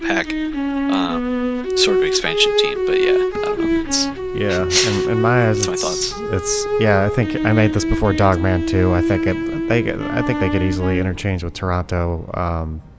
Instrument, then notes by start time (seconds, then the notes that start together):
viola
0.00 E4
0.24 D#4
0.53 C#4
1.08 B3
1.64 F#4
2.24 G#4
2.75 F#4
3.32 G#4
3.57 E4
3.86 C#4
4.15 F#4
6.10 G#4
7.20 D#4
7.77 E4
8.03 D#4
8.32 E4
9.98 D4
10.79 C#4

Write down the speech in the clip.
pack um, sort of expansion team. But yeah, I don't know. It's yeah, and in my eyes, it's, my thoughts. It's yeah. I think I made this before Dogman too. I think it, they I think they could easily interchange with Toronto, um,